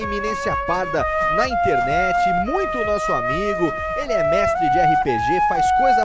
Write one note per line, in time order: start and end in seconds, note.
0.00 0.98 C#5
0.98 1.47 D#5
1.49 2.45 F5
2.45 4.05 D#5
4.06 4.54 E5
4.54 5.03 F#5
5.06 5.55 G#5
5.55 6.03 F#5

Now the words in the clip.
iminência parda na internet, muito nosso amigo, ele é mestre de RPG, faz coisa